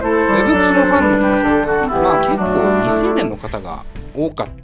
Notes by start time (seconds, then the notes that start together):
0.00 A3 E4 A4 C5
0.27 G3
0.50 F#3 D4 D5
0.74 C5
0.98 G3 B4
1.21 G4
1.41 D3 A4
1.66 F#4
1.80 C4
1.87 E3 B3 E4 G4
2.13 A3
2.30 G3
2.36 F#3 A3 D4 F#4
2.62 G3
2.83 A3 E4